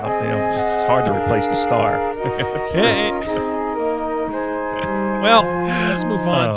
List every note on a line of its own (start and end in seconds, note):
0.00 1.07 C4
0.00 2.14 G#4
0.00 1.10 D#5
0.00 0.56 G#5
0.56 1.06 F#5
1.06 2.17 D4
1.06 3.24 A#4
1.06 2.13 F5
2.15 2.71 D#4
2.15 2.69 F#4
2.15 4.31 D#5
2.70 3.25 C#4
2.70 3.22 F4
3.22 3.77 C4
3.22 5.36 D#4
3.22 3.74 G#4
3.74 4.29 A#3
3.74 4.28 A#4
4.29 4.82 G#3
4.29 6.43 C5
4.29 6.43 G#5
4.82 5.36 G3
5.37 6.43 F3
5.37 5.90 F4
5.93 6.43 D#4